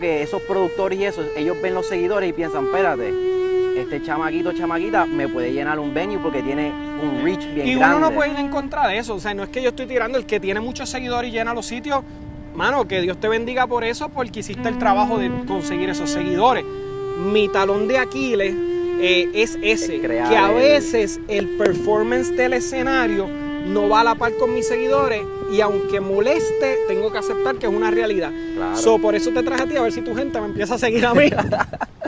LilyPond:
\new Staff \with { instrumentName = "viola" } { \time 4/4 \tempo 4 = 62 ais'4 a'4. g'8 fis'4 | e'2 d'2 | cis'4 d'2.~ | d'2. b4 |
d'4 g'2 f'4 | e'2 f'4. e'8 | d'4 a'4 g'4 a'4 | g'8 f'8 e'2. | }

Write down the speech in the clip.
que esos productores y eso, ellos ven los seguidores y piensan, espérate, este chamaquito, chamaquita me puede llenar un venue porque tiene un reach bien y grande. uno no puede ir en contra de eso. O sea, no es que yo estoy tirando el que tiene muchos seguidores y llena los sitios. Mano, que Dios te bendiga por eso, porque hiciste el trabajo de conseguir esos seguidores. Mi talón de Aquiles eh, es ese, Es que a veces el performance del escenario no va a la par con mis seguidores y aunque moleste, tengo que aceptar que es una realidad. Claro. So, por eso te traje a ti, a ver si tu gente me empieza a seguir a mí.